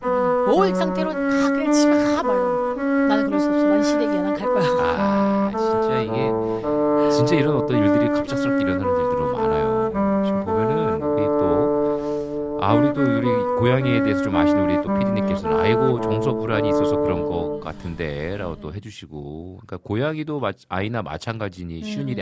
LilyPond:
\new Staff \with { instrumentName = "bassoon" } { \time 4/4 \tempo 4 = 109 b4 fis4 cis'4 d'4 | b4 cis'4 d'2 | b4 g4 a4 a,4 | d2 d'4 cis'4 |
b4 a4 g4 a4 | d2. d'8 cis'8 | b4 cis'4 d'4 g4 | a4 a,4 d2 | }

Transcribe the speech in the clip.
우리는 뭘이 상태로 가 그냥 집에 가 막 이러고 나는 그럴 수 없어. 난 시댁이야. 난 갈 거야. 아, 진짜 이게 진짜 이런 어떤 일들이 갑작스럽게 일어나는 너무 많아요. 네. 지금 보면은 우리 또 아, 우리 또 우리 고양이에 대해서 좀 아시는 우리 또 음, 피디님께서는 아이고 정서 불안이 있어서 그런 것 같은데라고 음, 또 해주시고, 그러니까 고양이도 마- 아이나 마찬가지니 쉬운 음, 일이